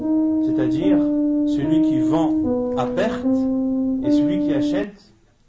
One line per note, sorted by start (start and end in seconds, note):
0.00 0.80 D#4
0.80 1.60 D4
1.63 2.43 D#4
2.43 3.22 B3
3.22 4.02 C4
4.03 4.83 D4